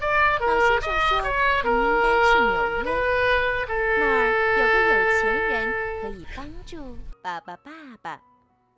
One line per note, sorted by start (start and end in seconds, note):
0.00 0.40 D5
0.40 0.81 A#4
0.82 1.22 D#5
1.23 1.64 C#5
1.64 2.85 A#4
2.85 3.66 B4
3.68 6.13 A4